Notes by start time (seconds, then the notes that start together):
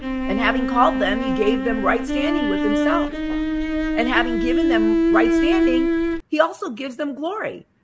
0.00 C4
2.07 D4
3.12 D#4
4.13 E4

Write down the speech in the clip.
And having called them, he gave them right standing with himself. And having given them right standing, he also gives them glory.